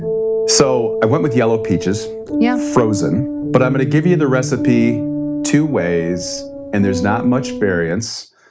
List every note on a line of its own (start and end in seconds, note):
0.00 2.26 A3
2.29 3.42 D4
3.42 4.55 D3
4.56 5.68 D4
5.68 6.79 C#4
6.79 7.91 B3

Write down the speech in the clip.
So I went with yellow peaches. Yeah. Frozen. But I'm going to give you the recipe two ways, and there's not much variance.